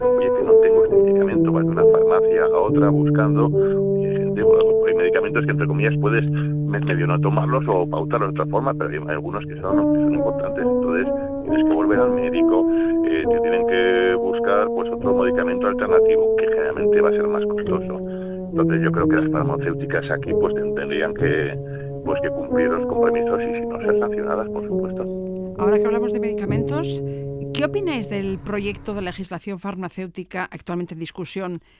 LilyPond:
\new Staff \with { instrumentName = "tuba" } { \time 4/4 \tempo 4 = 68 b8 a8 g8 e8 a4 d4 | g4 a4 d2~ | d2. d'8 cis'8 | b8 cis'8 dis'8 b8 e'4 ais4~ |
ais4 b4 a4 gis4 | fis4 e8 dis8 cis4 gis4 | cis4 cis'8 b8 ais4 gis4 | fis4 gis4 cis2 | }